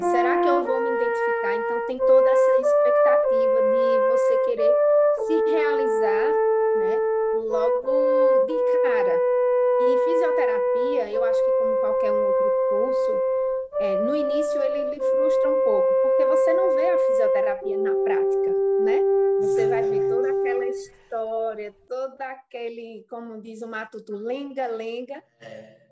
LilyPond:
\new Staff \with { instrumentName = "horn" } { \time 4/4 \tempo 4 = 92 f'4 ais'2 c''4 | d''4 c''2 d''4 | a'2.~ a'8 b'8 | c''4 b'2.~ |
b'4 c''2.~ | c''4 d''2 c''4~ | c''2. g'4~ | g'1 | }